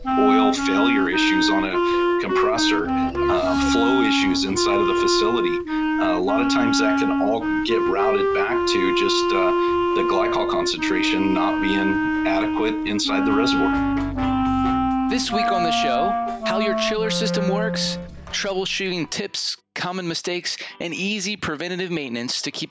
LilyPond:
\new Staff \with { instrumentName = "clarinet" } { \time 4/4 \tempo 4 = 106 c'4 cis'4 dis'4 f'4 | fis'8 dis'8 c'8 f'8 cis'2 | f'2 dis'4 cis'4~ | cis'4 dis'8 f'8 g'4 f'4~ |
f'2. dis'4~ | dis'2. cis'4~ | cis'4 c'2 ais4~ | ais4 a4 f2 | }